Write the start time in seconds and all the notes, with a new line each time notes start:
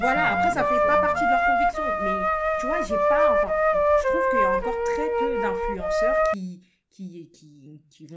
0.00 F5
0.58 D5
1.14 F5
1.73 D#5
2.88 D5
3.46 D#5
3.73 D5
4.03 C5
4.61 A#4
5.78 D#5